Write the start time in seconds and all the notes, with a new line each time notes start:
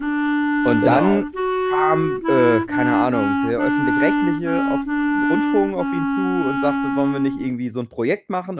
0.00 D4
1.33 F#4
2.21 E4
2.67 D4
3.07 C#4
3.56 D4
4.41 C#4
4.84 D4
5.75 C#4